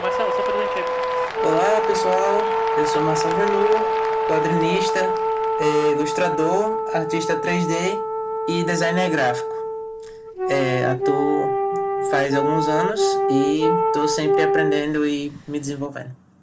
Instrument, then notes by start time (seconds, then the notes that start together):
saxophone
0.00 B4
1.32 A4
10.33 F#4
10.97 G4
12.28 A4
12.92 G4
13.57 A4
14.21 G4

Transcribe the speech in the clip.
Marcelo, se apresente aí. Olá pessoal, eu sou Marcelo Janu, quadrinista, eh, ilustrador, artista 3D e designer gráfico. Eh, atuo faz alguns anos e estou sempre aprendendo e me desenvolvendo.